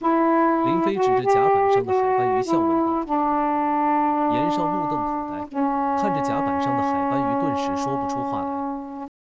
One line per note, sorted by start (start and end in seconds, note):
0.01 0.92 E4
0.93 1.21 F#4
1.21 1.82 G4
1.83 2.44 F#4
2.44 3.04 E4
3.04 5.47 D4
5.48 9.08 C#4